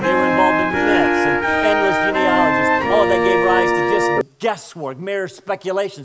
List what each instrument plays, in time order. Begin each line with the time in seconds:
0.00 double bass C4, horn D#4, trumpet C5 G#5
0.72 double bass D4, horn F4, trumpet A#4
1.41 horn D#4, double bass D#4, trumpet G5
2.11 double bass C4, trumpet C5 A5
2.80 double bass A#3, horn F4, trumpet D5 A#5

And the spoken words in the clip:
They were involved in myths and endless genealogies. All of that gave rise to just guesswork, mere speculation.